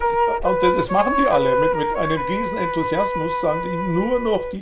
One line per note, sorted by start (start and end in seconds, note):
0.00 0.41 A#4
0.43 0.87 B4
0.88 1.30 C#5
1.30 1.73 B4
1.73 1.94 A#4
1.94 2.16 C#5
2.16 4.55 B4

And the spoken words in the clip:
Und das machen die alle mit, mit einem riesen Enthusiasmus, sagen die nur noch die